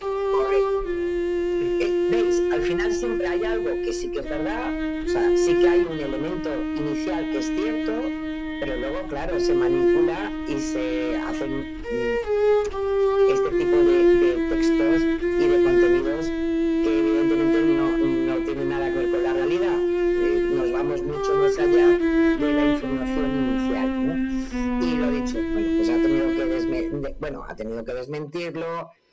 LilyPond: \new Staff \with { instrumentName = "viola" } { \time 4/4 \tempo 4 = 71 g'4 f'2.~ | f'4 dis'4 f'4 dis'4~ | dis'2. f'4 | dis'2 ais'8 gis'8 g'4 |
f'4 e'4 f'4 e'4~ | e'2 f'2~ | f'4 g'8 f'8 e'8 d'8 c'4~ | c'4 b4 e'2 | }